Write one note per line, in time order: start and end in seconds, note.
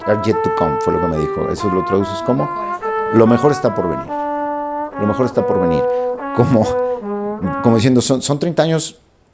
0.00 0.31 E4
0.31 1.14 A4
1.14 1.56 G4
1.59 1.99 F4
1.99 2.38 E4
2.38 2.80 F4
2.81 3.23 A4
3.25 3.65 F#4
3.65 4.07 E4
4.07 4.91 D4
4.92 5.33 C#4
5.33 6.17 B3
6.18 6.60 C#4
6.62 7.00 B3
7.00 7.42 G#3
7.43 7.85 C#4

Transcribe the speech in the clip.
yet to come, fue lo que me dijo. Eso lo traduces como lo mejor está por venir. Lo mejor está por venir. Como, como diciendo, son, son 30 años,